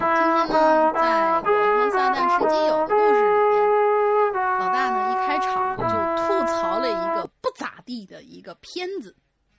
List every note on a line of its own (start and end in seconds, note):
0.00 0.48 E4
0.51 0.94 D#4
0.94 1.42 E4
1.45 1.92 G#4
1.92 2.16 F#4
2.17 2.41 F4
2.42 2.89 D#4
2.89 4.33 G#4
4.33 5.78 F#4
5.80 7.25 E4